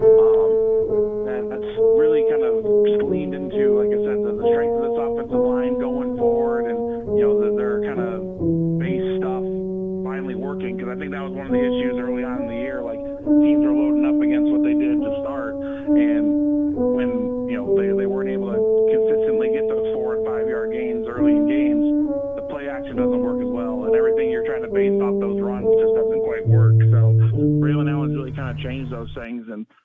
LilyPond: \new Staff \with { instrumentName = "tuba" } { \time 4/4 \tempo 4 = 68 a4 gis4 a4 gis8 fis8 | gis4 ais4 b4 ais4 | gis4 fis8 e8 fis2~ | fis4 b4 cis'4 d'4~ |
d'4 cis'4 d'4 b4 | g4 a2. | d'4 cis'4 b4 a4 | g4 a4 a,4 d4 | }